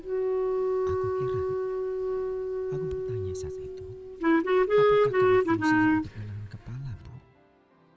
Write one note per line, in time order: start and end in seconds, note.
0.00 4.19 F#4
4.20 4.42 E4
4.43 4.65 F#4
4.66 5.10 G#4
5.10 5.43 F#4
5.45 5.56 E4
5.57 6.01 D#4